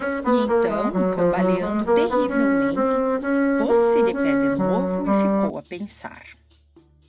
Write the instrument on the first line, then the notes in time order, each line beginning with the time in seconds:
bassoon
0.00 C#4
0.24 B3
0.47 A#3
0.68 G#3
0.93 F#3
1.16 F3
1.36 F#3
1.60 G#3
1.85 A#3
2.09 B3
2.28 C#4
2.75 C4
3.21 C#4
3.67 A#3
4.12 C#4
4.57 F#3
5.05 G3